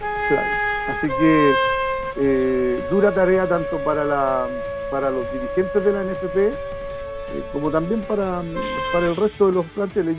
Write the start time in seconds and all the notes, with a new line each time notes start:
0.00 G#4
1.08 C5
2.14 C#5
8.54 C5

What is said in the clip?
Claro. Así que eh, dura tarea tanto para, la, para los dirigentes de la NFP eh, como también para, para el resto de los planteles.